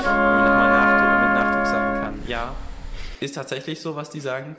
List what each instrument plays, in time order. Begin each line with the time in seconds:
0.00 bassoon C#3, clarinet G#3, oboe F4, flute C#5